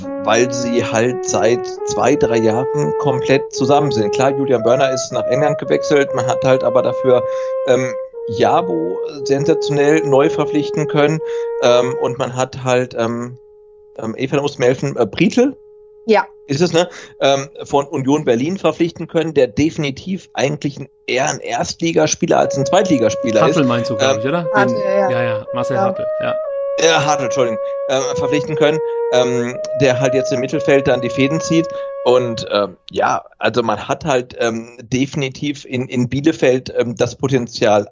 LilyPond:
\new Staff \with { instrumentName = "horn" } { \time 4/4 \tempo 4 = 59 cis'4 fis'8. gis'16 a'4. gis'8~ | gis'8 e''8 dis''8 cis''8 c''2 | ais'4 gis'2 ais'4 | gis'1~ |
gis'1~ | gis'2 cis''2 | c''4 cis''8 dis''8 cis''4. b'8 | ais'4 dis''4 cis''2 | }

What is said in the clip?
weil sie halt seit zwei, drei Jahren komplett zusammen sind. Klar, Julian Börner ist nach England gewechselt, man hat halt aber dafür ähm, Jabo sensationell neu verpflichten können ähm, und man hat halt ähm, ähm, Eva muss mir helfen, äh, Britel ja. Ist es, ne? Ähm, von Union Berlin verpflichten können, der definitiv eigentlich eher ein Erstligaspieler als ein Zweitligaspieler Hartl ist. Hartl meinst du, glaube ähm, ich, oder? Hartl, ja. ja, ja, Marcel ja. Hartl, ja äh, Hartl, Entschuldigung, äh, verpflichten können, ähm, der halt jetzt im Mittelfeld dann die Fäden zieht. Und ähm, ja, also man hat halt ähm, definitiv in, in Bielefeld ähm, das Potenzial